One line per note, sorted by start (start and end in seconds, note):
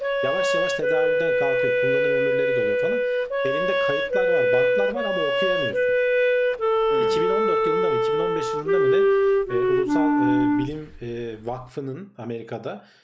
0.00 0.80 C#5
0.80 3.27 B4
3.29 4.10 C#5
4.10 4.92 B4
4.94 5.73 C#5
5.73 6.55 B4
6.59 8.64 A4
8.65 9.46 G4
9.46 9.85 F#4
9.85 10.67 D4